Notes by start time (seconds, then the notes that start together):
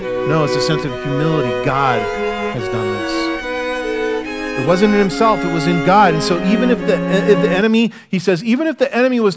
0.00 B2 D#4 F#4 B4
0.85 B3 F#4 B4 D#5
1.70 A#3 G#4 F5
2.15 G#3
2.55 A#3 F#4 C#5 F#5
2.97 E4
3.39 B3 D#4 B4
3.82 A4
4.24 C4 G#4 G#5
4.66 F#5
5.08 C#4 F5
5.92 G#3 C4 D#5
6.36 F#3
6.77 F3 C#4 C#5